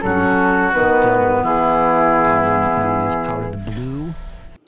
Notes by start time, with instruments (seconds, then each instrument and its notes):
0.00 bassoon F#3, clarinet C#4, oboe F#4, flute A4
0.72 bassoon D#3, clarinet B3, flute B4
1.42 bassoon E3, oboe E4, flute G#4